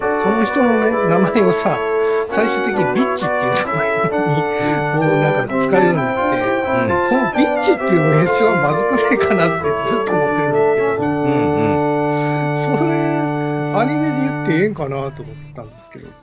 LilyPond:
<<
  \new Staff \with { instrumentName = "trumpet" } { \time 4/4 \tempo 4 = 131 d''2. cis''4~ | cis''4 fis''4 b'8 cis''8 d''4 | e''4 fis''2 g''4 | e''8 a''8 g''2 a''4 |
g''8 f''8 e''4 f''4 d''4 | e''4 cis''4 d''4 e''4 | fis''1~ | fis''1 | }
  \new Staff \with { instrumentName = "horn" } { \time 4/4 a'4 b'2 a'4~ | a'4 fis'2 b'4 | a'2. b'4 | g'4 c''2. |
d''4 c''2 ais'4~ | ais'4 a'2.~ | a'1~ | a'1 | }
  \new Staff \with { instrumentName = "trombone" } { \time 4/4 fis'2 e'2~ | e'4 cis'4 d'8 e'8 fis'4 | e'4 d'2. | c'8 d'8 e'8 f'8 g'8 e'8 f'8 e'8 |
d'4 g'4 f'2 | g'4 e'4 d'4. cis'8 | d'1~ | d'1 | }
  \new Staff \with { instrumentName = "tuba" } { \time 4/4 d'8 cis'8 b8 a8 gis4 a4~ | a4 ais4 b2 | cis'4 d'4 d4 g4 | c'4. d'8 e'8 c'8 f'4 |
b4 c'8 ais8 a8 f8 ais8 a8 | g8 e8 a8 g8 fis8 d8 a4 | d1~ | d1 | }
>>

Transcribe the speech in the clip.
その人のね、名前をさ、最終的にビッチっていう名前に、をなんか使うようになって、うん。このビッチっていう名詞はまずくないかなってずっと思ってるんですけど、うん、うん。それ、アニメで言ってええんかなと思ってたんですけど、